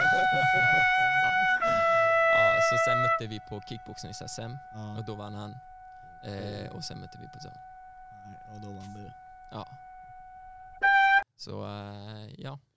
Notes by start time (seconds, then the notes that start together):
0.00 F#5
1.60 E5
3.20 F#5
10.81 G5